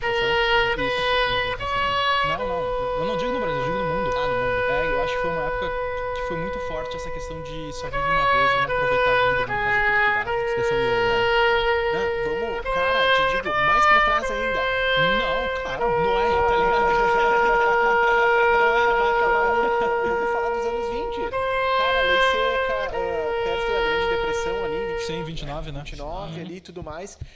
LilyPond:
\new Staff \with { instrumentName = "oboe" } { \time 4/4 \tempo 4 = 76 ais'4 b'4 cis''4 b'4~ | b'1~ | b'2 cis''4 b'4 | gis'4 ais'2. |
c''4 d''4 c''2 | ais'1~ | ais'2. c''4~ | c''4 ais'2. | }